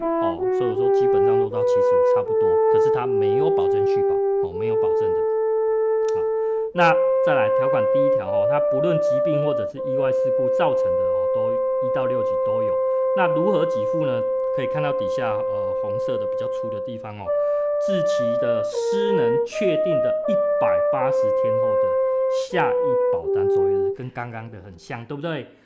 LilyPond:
\new Staff \with { instrumentName = "horn" } { \time 4/4 \tempo 4 = 80 e'8 fis'8 g'4 b'4 a'4 | g'2 a'2~ | a'4 c''2 d''4~ | d''4 c''2.~ |
c''1~ | c''2. d''4~ | d''4 ais'4 dis''4 d''4 | c''2 b'4 g'4 | }